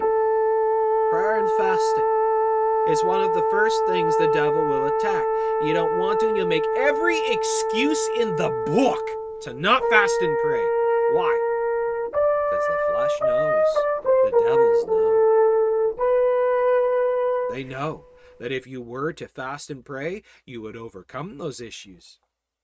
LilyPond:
\new Staff \with { instrumentName = "horn" } { \time 4/4 \tempo 4 = 109 a'1~ | a'1~ | a'1~ | a'1~ |
a'4.~ a'16 ais'2~ ais'16~ | ais'2 d''2 | dis''4 d''8 c''8 ais'4 a'4~ | a'4 b'2. | }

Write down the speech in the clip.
Prayer and fasting is one of the first things the devil will attack. You don't want to, and you'll make every excuse in the book to not fast and pray. Why? Because the flesh knows, the devils know. They know that if you were to fast and pray, you would overcome those issues.